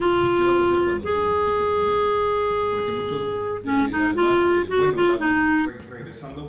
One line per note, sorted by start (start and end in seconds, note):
0.00 1.01 F4
1.03 3.62 G#4
3.63 3.89 C#4
3.89 4.14 D#4
4.14 4.66 F4
4.67 4.93 F#4
4.94 5.17 F4
5.17 5.68 D#4